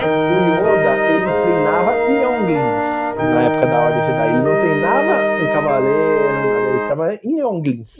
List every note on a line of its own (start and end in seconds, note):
0.00 0.30 D#3
0.00 2.52 D#4
0.00 1.24 A#4
0.00 0.63 G5
0.30 0.62 F3
0.64 1.27 G3
0.64 1.26 D#5
1.24 1.88 G#3
1.24 1.87 C5
1.24 3.15 F5
1.88 3.15 A#3
1.88 5.68 A#4
2.53 3.15 D4
3.15 4.41 D#3
3.15 6.92 D#4
3.15 4.43 G5
4.41 5.67 G3
4.41 5.67 D#5
5.67 6.92 G#3
5.67 6.92 G#4
5.67 6.92 C5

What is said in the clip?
É. O Yoda, ele treinava Younglings na época da Ordem Jedi. Ele não treinava um cavaleiro, nada. Ele treinava Younglings.